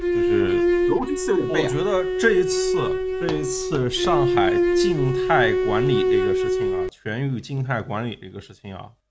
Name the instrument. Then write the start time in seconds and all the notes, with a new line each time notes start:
viola
0.00 F4
1.02 F#4
3.96 F4
4.94 F#4